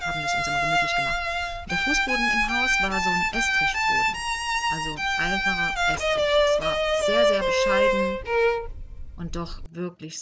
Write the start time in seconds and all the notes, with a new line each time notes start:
0.00 F5
1.68 G5
2.08 G#5
2.48 G5
2.91 A5
3.33 G5
3.74 A5
4.14 A#5
4.96 G5
5.76 F5
6.00 D#5
6.17 D5
6.61 D#5
7.01 D5
7.40 C5
8.25 A#4